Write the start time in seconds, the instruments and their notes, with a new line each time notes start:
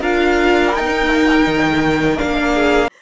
0.00 cello D4, viola F4, violin A#4 F5
0.73 cello D#4, viola D#4, violin G5
1.46 cello D#3
2.17 cello A#3, viola D4, violin F5
2.53 violin G#4